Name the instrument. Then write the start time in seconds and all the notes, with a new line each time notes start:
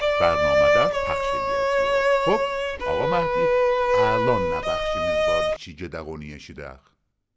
violin
0.00 D5
0.92 C#5
2.79 B4
4.62 D#5